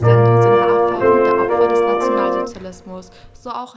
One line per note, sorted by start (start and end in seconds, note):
0.00 0.49 A#2
0.00 0.98 A#3
0.00 2.50 F4
0.00 1.00 D5
0.49 0.98 A#3
0.98 1.50 A3
0.98 1.47 C4
0.98 1.49 C5
1.47 1.96 A#3
1.47 2.51 A#3
1.47 2.48 D5
2.00 2.49 C4